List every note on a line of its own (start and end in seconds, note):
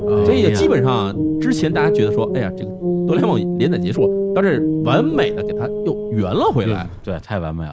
0.00 0.56 G#3
0.56 1.12 G3
1.14 1.71 D#3
1.71 2.27 G#3
2.27 2.81 F#3
2.81 3.94 F3
3.94 4.51 G3
4.52 5.09 D#3
5.12 6.25 G#3